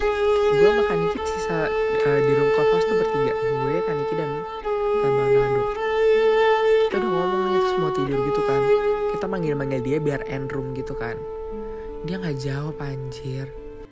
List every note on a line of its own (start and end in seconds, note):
0.00 1.15 G#4
1.16 4.63 A4
4.63 5.75 G#4
5.75 6.91 A4
6.92 8.07 F#4
8.11 9.26 G#4
9.26 13.85 A4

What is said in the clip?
gue sama Kaniki sisa uh, di room clubhouse tuh bertiga. Gue Kaniki dan uh, Bang Naldo. Kita udah ngomong nih terus mau tidur gitu kan. Kita manggil-manggil dia biar end room gitu kan. Dia nggak jawab anjir.